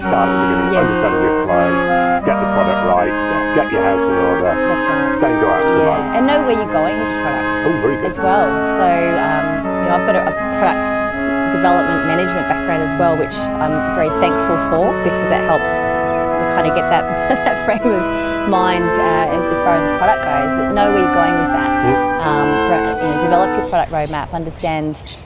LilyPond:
<<
  \new Staff \with { instrumentName = "flute" } { \time 4/4 \tempo 4 = 81 ais'4 c''4 cis''8 f''8 dis''4 | c''4 cis''4 c''4 ais'4 | gis'4 c''2 cis''8 dis''8 | e''4 dis''2 e''4~ |
e''2 dis''4 cis''4 | dis''4 e''2.~ | e''4 c''4 d''4 e''4 | fis''4 g''4 fis''2 | }
  \new Staff \with { instrumentName = "oboe" } { \time 4/4 fis'2 gis'4 ais'4 | gis'4. g'8 gis'4 g'4 | dis'4 gis'2 fis'4 | gis'4 a'4 gis'2~ |
gis'2~ gis'8 fis'8 e'4 | a'2 gis'8 fis'8 gis'4 | b'4 a'4 g'2 | d''4 g'4 c''4 b'8 a'8 | }
  \new Staff \with { instrumentName = "clarinet" } { \time 4/4 cis'4 dis'4 cis'8 c'8 ais4 | dis'4 cis'4 dis'4. cis'8 | c'4 dis'2 cis'4~ | cis'2 c'4 cis'4~ |
cis'2 c'4 cis'4 | fis'4 b2. | e'4. f'8 e'8 d'8 c'4 | d'2 e'4 dis'4 | }
  \new Staff \with { instrumentName = "bassoon" } { \time 4/4 fis4 f8 dis8 f4 g4 | gis4 ais4 c'8 cis'8 dis'8 dis8 | gis2. a4 | gis4 fis4 gis4 cis4~ |
cis2 gis4 a8 gis8 | fis4 e2. | gis4 a4 b4 c'4~ | c'4. b8 a4 b4 | }
>>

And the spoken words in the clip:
Start at the beginning. Yes. Understand your client. Get the product right. Yeah. Get your house in order. That's right. Don't go out and promote. Yeah, and know where you're going with your product. Oh, very good. As well. So, um, you know, I've got a, a product development management background as well, which I'm very thankful for because it helps me kind of get that that frame of mind uh, as, as far as a product goes. Know where you're going with that. Mm. Um, for, you know, develop your product roadmap. Understand